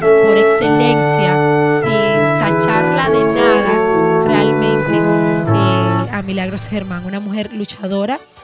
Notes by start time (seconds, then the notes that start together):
0.00 A3 C#4 A4 E5
0.60 D3 D4 F#5
1.82 C#3 E4 E5
2.12 D3
2.42 E3 G#4 B4
2.71 D4 F#4
3.03 A3 C#4 E4 C#5
3.33 G#3 B3
3.63 F#3 A3 F#4
3.92 E3
4.24 D3 B4
4.86 E3 G#3 E4
5.46 A2 C#4 A4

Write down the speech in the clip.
por excelencia, sin tacharla de nada realmente eh, a Milagros Germán, una mujer luchadora,